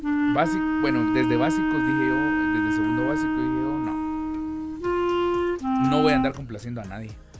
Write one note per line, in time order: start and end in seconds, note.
0.00 0.38 D4
0.38 4.80 D#4
4.80 5.57 F4
5.59 6.31 C4